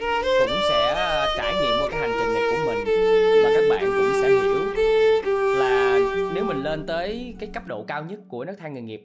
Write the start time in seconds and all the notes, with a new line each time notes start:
0.00 A#4
0.23 C5
0.47 D5
0.94 D#5
1.41 D5
1.91 A#4
2.84 A4
3.79 G4
4.75 A4
5.24 G4